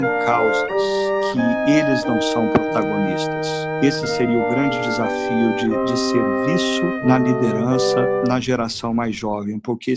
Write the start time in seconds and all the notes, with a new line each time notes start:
0.00 A#3 D4 A#4 F5
0.35 A3 C5
0.68 G3 G4 D5 A#5
1.35 C4 D#4 D#5 G#5
1.67 D4
2.02 D#4 A#4 G5
2.68 D#3
4.02 A#3 F5
4.35 D4
4.66 G#4
5.00 B3 G4 G5
5.67 C4 D#5
7.00 C3 A3 F#4
7.66 G3 B3 G4 D5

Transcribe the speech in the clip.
em causas que eles não são protagonistas. Esse seria o grande desafio de, de serviço na liderança na geração mais jovem, porque